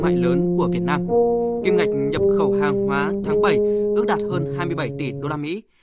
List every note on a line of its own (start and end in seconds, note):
0.00 1.07 F3
1.08 1.62 A#3
1.62 2.15 G#3
2.16 3.23 G3
3.25 4.30 G#3
4.30 5.37 C#3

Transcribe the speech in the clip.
mại lớn của Việt Nam. Kim ngạch nhập khẩu hàng hóa tháng 7 ước đạt hơn 27 tỷ đô la Mỹ.